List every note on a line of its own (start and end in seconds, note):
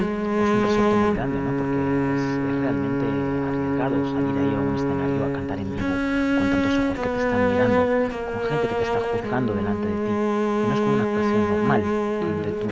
0.00 1.15 G#3
1.16 5.77 C#3
5.80 6.95 C#4
6.96 8.10 B3
8.10 9.23 A#3
9.23 12.69 G#3